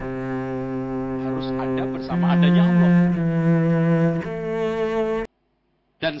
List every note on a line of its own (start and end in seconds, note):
0.00 2.09 C3
2.10 3.15 F3
3.15 4.21 E3
4.24 5.25 A3